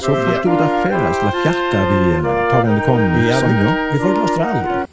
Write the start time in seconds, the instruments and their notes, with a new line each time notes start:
0.00 bassoon C4, clarinet G4, oboe C5, flute E5
0.43 bassoon D4, clarinet F4, oboe A#4, flute F5
0.89 bassoon E4, clarinet G4, oboe C5, flute G5
1.31 clarinet F4, bassoon F4, flute A5
1.79 bassoon F3
2.22 bassoon A#3, oboe D5, flute F5
2.63 bassoon D#3, clarinet D#4, oboe A#4, flute G5
3.55 bassoon D#4
3.97 bassoon D4, clarinet F4, flute A#5
4.40 bassoon D#4, clarinet D#4, flute F#5
4.63 bassoon C#4, clarinet F4